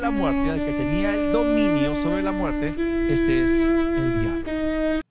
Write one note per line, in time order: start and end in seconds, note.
0.00 0.55 C#4
0.55 2.77 D4
2.77 4.43 E4
4.46 5.02 D#4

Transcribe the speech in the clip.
la muerte al que tenía el dominio sobre la muerte, este es el diablo.